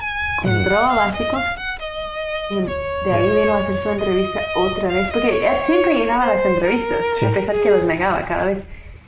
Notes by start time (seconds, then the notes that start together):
0.00 G#5
0.45 F#5
0.89 F5
1.13 D#5
1.35 F5
1.56 F#5
1.79 D#5
2.67 C#5
3.98 D#5
4.89 F5
5.11 D#5
5.30 C#5
6.20 C5
6.62 A#4
7.50 G#4